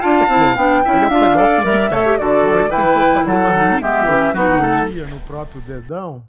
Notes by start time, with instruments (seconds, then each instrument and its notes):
0.00 bassoon D4, clarinet F4, oboe F5, flute A5
0.28 bassoon C4, clarinet E4
0.56 bassoon B3, clarinet D4, flute G5
0.84 bassoon C#4, clarinet E4, oboe E5
1.08 bassoon D4, clarinet F4, flute F5
1.35 clarinet A4, oboe D5
1.62 bassoon G3, clarinet A#4, flute E5
1.90 bassoon A3, clarinet A4, oboe C#5
2.05 clarinet G4
2.18 bassoon D3, clarinet F#4, oboe A4, flute D5
2.68 bassoon E3, clarinet E4, oboe B4, flute G5
3.25 bassoon F#3, oboe A4, flute F#5
3.55 clarinet D#4
3.80 bassoon G#3, clarinet B3, oboe G4, flute E5
4.05 bassoon E3, clarinet C#4
4.34 bassoon B3, clarinet D#4, oboe F#4, flute F#5
4.59 bassoon A3, oboe A4